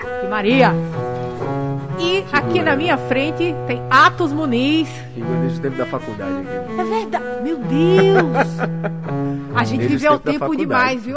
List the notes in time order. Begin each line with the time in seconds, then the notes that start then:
0.02 B3
0.49 E3
0.94 B2
1.43 C#3
1.90 F#3
2.38 B2
5.23 E3
5.71 E4
5.98 D#4
6.19 C#4
6.44 B3
6.67 A3
7.16 B3
7.62 E3
9.05 C#3
9.51 A2